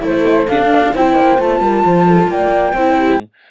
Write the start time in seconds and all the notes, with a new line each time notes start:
0.00 A3 E4 A4 C5
0.48 D4 F5
0.94 C4 E4 C5 G5
1.15 A#3
1.37 A3 F4 A5
1.60 G3 A#4
1.85 F3 C5
2.07 A4
2.27 A#3 D5 G5
2.73 C4 E4 C5
2.97 G4